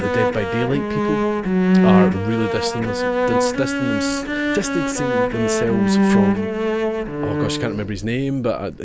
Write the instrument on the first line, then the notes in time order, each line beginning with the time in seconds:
cello
0.00 B3
0.33 A#3
0.73 G#3
1.45 F#3
2.12 A#3
2.85 B3
3.54 C#4
4.26 D4
4.61 C#4
4.95 B3
5.32 A3
5.68 G3
6.35 A3
7.06 D3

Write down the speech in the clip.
the Dead by Daylight people? Are really distancing, distancing, distancing themselves from oh gosh, I can't remember his name, but uh,